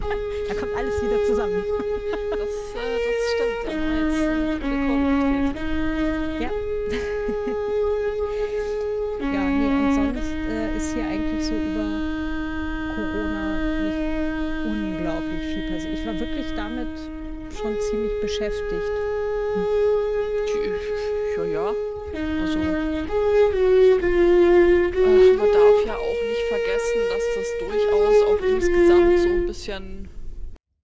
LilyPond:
\new Staff \with { instrumentName = "viola" } { \time 4/4 \tempo 4 = 65 gis'2. ais'4 | dis'4 cis'4 dis'4 gis'4~ | gis'2 cis'4 dis'4~ | dis'1~ |
dis'2. gis'4~ | gis'1 | dis'4 gis'8 fis'8 f'4 fis'8 gis'8 | ais'2 gis'8. fis'16 f'4 | }